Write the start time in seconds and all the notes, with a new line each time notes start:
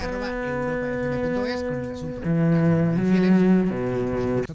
0.00 B3
2.24 E3
2.96 F#3
3.70 B2